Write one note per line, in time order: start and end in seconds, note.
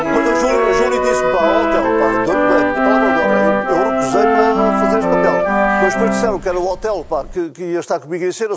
0.00 0.27 C#4
0.00 0.46 E4
0.00 0.47 G#4
0.00 0.90 E5
0.27 0.48 B3
0.46 0.88 A#3
0.46 1.37 F#4
0.46 0.92 C#5
0.88 1.33 B3
0.88 1.83 B4
0.88 1.36 D#5
1.37 1.82 G#3
1.37 2.27 E4
1.37 1.83 E5
1.82 2.27 A3
1.82 2.28 A4
1.82 2.25 C5
2.25 2.75 B3
2.25 2.73 D4
2.25 4.08 G4
2.25 2.70 D5
2.73 3.19 C4
2.73 3.18 C4
2.73 3.18 E5
3.18 3.62 G3
3.18 3.63 B3
3.18 3.63 D5
3.62 5.43 C4
3.62 4.08 C4
3.62 4.09 E5
4.09 4.54 A3
4.09 4.54 A4
4.09 4.54 F5
4.54 4.99 G3
4.54 4.99 E4
4.54 5.01 E5
5.01 5.46 F3
5.01 5.44 A4
5.01 5.89 D5
5.44 5.91 G3
5.44 5.90 B3
5.44 6.34 G4
5.89 6.36 C3
5.89 6.36 G3
5.89 6.34 E5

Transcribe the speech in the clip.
não- Mas a Júlia, a Júlia disse-me, pá, ao hotel, pá, dou-lhe a minha palavra de honra, eu, eu recusei para fazer este papel. Mas depois disseram que era o hotel, pá, que, que ia estar comigo em cena,